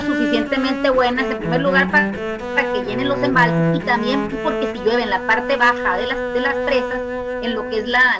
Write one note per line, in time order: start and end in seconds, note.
0.00 0.46 D4
0.46 0.94 C#4
0.96 1.16 B3
1.16 1.40 A3
1.44 1.65 E3
1.65 1.89 F#3
1.90 2.13 G3
2.15 2.39 A3
2.39 2.85 B3
2.85 3.32 B2
3.32 3.80 E3
3.82 4.30 G#3
4.30 4.75 A3
4.75 8.08 B3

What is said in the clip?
suficientemente buenas, en primer lugar, para para que llenen los embalses y también porque si llueve en la parte baja de las, de las presas, en lo que es la,